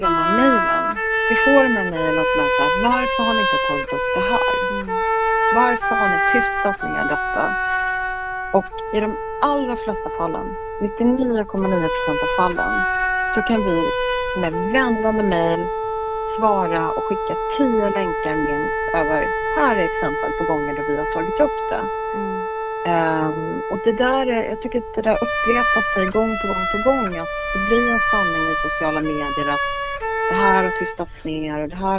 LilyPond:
\new Staff \with { instrumentName = "oboe" } { \time 4/4 \tempo 4 = 62 e'4 a'4 b'4 c''4 | b'4 a'4 g'4 fis'4~ | fis'4 a'2. | b'4 fis'4 b'4 a'4~ |
a'1~ | a'1~ | a'2 d''4 e''4 | d''2 cis''4 a'4 | }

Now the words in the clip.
de här mejlen. Vi får de här mejlen som är så här, varför har ni inte tagit upp det här? Mm. Varför har ni tystat ner detta? Och i de allra flesta fallen, 99,9 procent av fallen, så kan vi med vändande mejl svara och skicka tio länkar minst över här är exempel på gånger då vi har tagit upp det. Mm. Um, och det där, jag tycker att det där upprepar sig gång på gång på gång att det blir en sanning i sociala medier att det här har tystats ner och det här